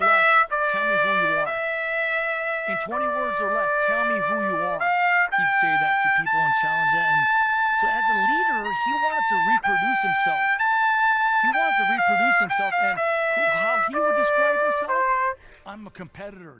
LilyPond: \new Staff \with { instrumentName = "trumpet" } { \time 4/4 \tempo 4 = 125 e''4 d''2 e''4~ | e''2 d''2~ | d''2 f''4 g''4~ | g''4 a''2.~ |
a''2 ais''4 a''4 | g''2 a''2 | g''4 f''4 g''8 f''8 e''4~ | e''4 d''2 c''4 | }